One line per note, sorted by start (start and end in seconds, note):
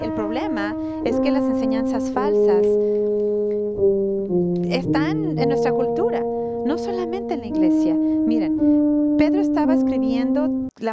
0.00 1.05 D#4
1.09 2.14 C4
2.14 3.75 G#3
3.76 4.28 G3
4.28 4.82 F3
4.85 5.36 D#3
5.36 7.50 A#3
7.50 8.57 D#4
8.57 9.63 D4
9.63 10.69 C4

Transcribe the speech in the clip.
el problema es que las enseñanzas falsas están en nuestra cultura, no solamente en la iglesia. Miren, Pedro estaba escribiendo la